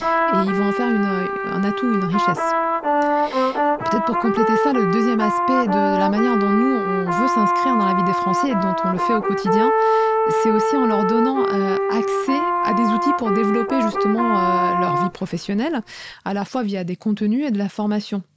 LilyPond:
\new Staff \with { instrumentName = "trombone" } { \time 4/4 \tempo 4 = 127 e'4 g'2.~ | g'8 f'8 e'4 d'4 c'8 d'8 | e'8. f'16 g'16 a'8. g'4 f'4 | d'4 g'2 f'4~ |
f'2 e'4 f'8 g'8 | a'1 | g'2 f'2 | g'4 e'8 g'8 f'2 | }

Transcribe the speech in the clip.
et ils vont en faire une, un atout, une richesse. Peut-être pour compléter ça, le deuxième aspect de la manière dont nous, on veut s'inscrire dans la vie des Français et dont on le fait au quotidien, c'est aussi en leur donnant euh, accès à des outils pour développer justement euh, leur vie professionnelle, à la fois via des contenus et de la formation.